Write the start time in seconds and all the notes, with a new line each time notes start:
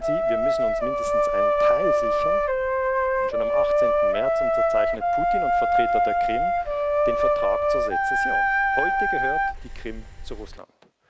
0.00 E5
0.80 D5
2.47 C5
3.31 D5
4.12 E5
4.99 F5
6.65 D5
7.89 G5